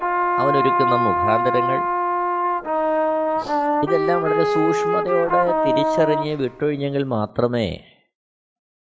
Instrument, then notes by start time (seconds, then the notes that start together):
trombone
0.00 F4
2.64 D#4
3.46 D4
3.86 G4
4.25 G#4
5.07 G4
5.29 F4
5.47 D#4